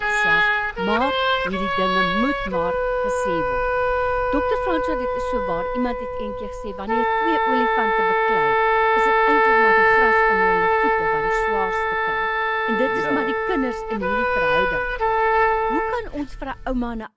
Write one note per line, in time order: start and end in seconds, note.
0.00 0.73 G#4
0.76 1.00 A#4
1.00 1.50 C5
1.52 2.51 C#5
2.51 6.87 B4
6.87 13.99 A4
14.00 14.99 B4
14.99 15.99 A4